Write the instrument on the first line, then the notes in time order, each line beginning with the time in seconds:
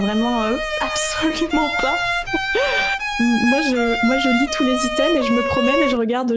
violin
0.00 D#5
1.50 F5
2.26 G5
2.99 G#5
3.75 F5
4.47 D#5
5.21 C#5